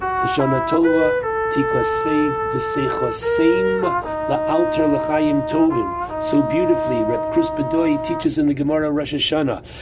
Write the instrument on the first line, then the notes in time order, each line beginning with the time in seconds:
trombone
0.00 F#4
0.39 E4
0.83 B4
1.22 A4
3.21 A#4
3.82 F4
4.04 D#4
5.69 F4
6.09 D#4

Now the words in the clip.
Lashana Tova, Tikasev v'seichosem la'alter l'chayim tovim. So beautifully, Reb Kruspedai teaches in the Gemara Rosh Hashanah